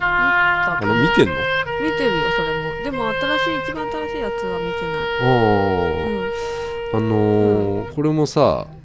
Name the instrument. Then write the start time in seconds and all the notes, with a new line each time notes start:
oboe
0.00 F4
0.83 A#4
1.25 C5
1.65 A#4
2.92 C5
3.76 A#4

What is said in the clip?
見たかあもれ見てんの？見てるよそれも。でも新しい一番新しいやつは見てない。あうー、ん。あのーこれもさ